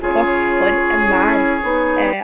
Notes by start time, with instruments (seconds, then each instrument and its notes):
0.00 bassoon C#3, clarinet F4, oboe G#4, flute C#5
1.06 bassoon C#4, clarinet E4
1.62 bassoon B3, clarinet D#4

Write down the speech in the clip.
på for enhver eh,